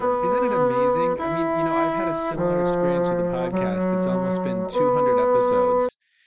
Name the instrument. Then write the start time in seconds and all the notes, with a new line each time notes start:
bassoon
0.00 B3
1.18 E4
2.36 F3
3.51 F#3
4.72 B3